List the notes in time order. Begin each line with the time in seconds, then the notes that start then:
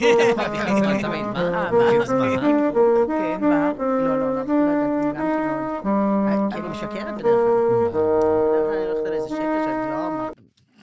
0.00 A#3
0.34 G#3
0.67 G3
1.01 G#3
1.34 F3
1.69 A#3
2.06 C4
2.40 D4
2.73 A#3
3.07 D#4
3.39 D4
3.78 C4
4.46 D4
5.16 D#4
5.83 G3
6.51 G#3
7.22 A#3
7.92 D#3
9.29 D#4